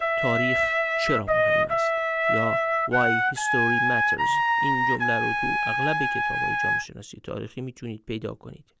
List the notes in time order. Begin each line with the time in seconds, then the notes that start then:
0.00 E5
1.27 D#5
1.69 E5
2.91 F#5
3.35 G#5
4.17 A#5
4.99 G#5